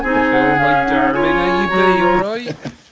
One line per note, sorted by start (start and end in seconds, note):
0.00 0.57 C4
0.00 0.58 D#4
0.00 1.13 G#4
0.00 0.28 G#5
0.31 0.58 F#5
0.57 1.13 C#4
0.57 0.86 C#4
0.57 0.83 F5
0.83 1.13 D#4
0.83 1.11 F#5
1.12 1.69 C#3
1.12 1.68 F4
1.12 2.22 C#5
1.12 1.68 G#5
1.69 2.22 F#3
1.69 1.97 F#4
1.69 2.22 A#5
1.97 2.22 F4